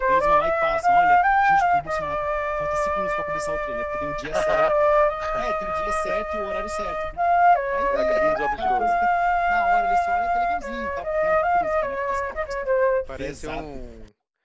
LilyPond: \new Staff \with { instrumentName = "flute" } { \time 4/4 \tempo 4 = 147 c''8 d''8 e''4 f''4 g''4 | f''8 dis''8 d''2.~ | d''2~ d''8 dis''4 d''8~ | d''8 dis''2.~ dis''8~ |
dis''4. f''4 cis''4 dis''8~ | dis''8 gis''8 fis''8 f''2~ f''8~ | f''2 cis''4 dis''4 | f''8 dis''8 cis''4~ cis''16 dis''16 cis''8 c''4 | }